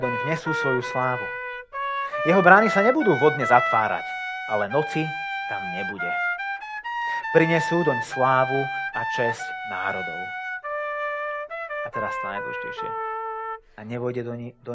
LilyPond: \new Staff \with { instrumentName = "trumpet" } { \time 4/4 \tempo 4 = 141 b'4 ais'4 b'2 | cis''4 d''4 e''4 fis''4 | e''4 fis''2 g''4~ | g''2 f''4 g''8 gis''8 |
ais''4 a''2 g''4~ | g''4 a''4 fis''2~ | fis''4 d''2 e''8 d''8 | c''4 b'4 a'2 | }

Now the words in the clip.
doň vnesú svoju slávu. Jeho brány sa nebudú vodne zatvárať, ale noci tam nebude. Prinesú doň slávu a česť národov. A teraz to najdôležitejšie a nevojde do, ni- do